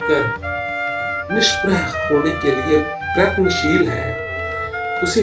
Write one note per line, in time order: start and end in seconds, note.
0.00 0.41 A#4
0.42 1.27 F5
1.28 1.71 G5
1.72 1.92 F5
1.92 2.13 D#5
2.13 2.99 D5
3.00 3.43 G5
3.43 3.86 F5
3.86 4.72 E5
4.72 5.15 F5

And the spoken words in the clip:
कर निष्प्रह होने के लिए प्रयत्नशील है, उसे